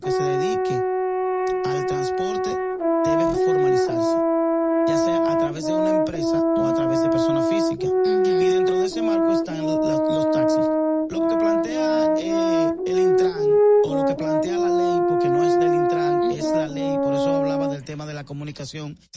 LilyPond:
\new Staff \with { instrumentName = "horn" } { \time 4/4 \tempo 4 = 108 fis'1~ | fis'4 e'4 fis'4 e'4~ | e'2 dis'4 e'4~ | e'2 fis'2 |
e'4 dis'2. | e'4 dis'4 e'4 fis'4 | gis'4 cis'8 dis'8 f'2~ | f'4. dis'8 cis'2 | }